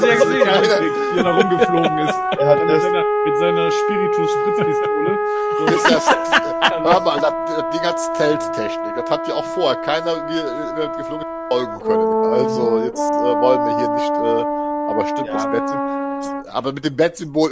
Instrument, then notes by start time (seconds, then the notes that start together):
trombone
0.00 G#4
1.19 F#4
2.36 G#4
5.92 E4
11.81 A3
12.93 D4
15.28 C#4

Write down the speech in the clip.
sie ja gesehen. Wie er da rumgeflogen ist. Er hat mit das, seiner, mit seiner Spiritus-Spritzpistole. So, das, hör mal, das, das Ding hat Stealth-Technik. Das hat ja auch vorher keiner, wie, wie geflogen folgen können. Also, jetzt äh, wollen wir hier nicht, äh, aber stimmt, Ja. das Bat-Symbol, aber mit dem Bat-Symbol